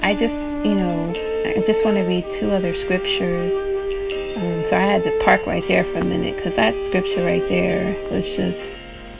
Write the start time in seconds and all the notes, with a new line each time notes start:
0.00 D4
1.08 A4
2.21 G4
4.37 A4
5.48 G4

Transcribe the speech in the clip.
I just, you know, I just want to read two other scriptures. Um, so I had to park right there for a minute because that scripture right there was just,